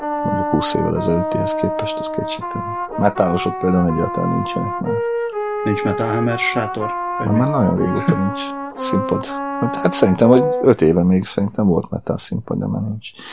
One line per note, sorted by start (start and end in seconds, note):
0.00 0.94 D4
0.94 2.40 D#4
2.40 2.89 F4
2.92 3.15 D#4
3.15 3.87 F#4
3.87 4.84 F4
4.84 5.32 A#4
5.32 6.29 G#4
6.29 6.78 F#4
6.80 7.27 F4
7.27 7.76 D#4
7.77 8.75 C#4
8.76 9.25 C4
9.25 10.19 C#4
10.19 10.68 B3